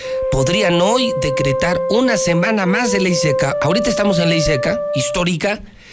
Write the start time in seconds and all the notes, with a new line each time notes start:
0.00 C5
2.61 B4
3.07 C5
3.48 D5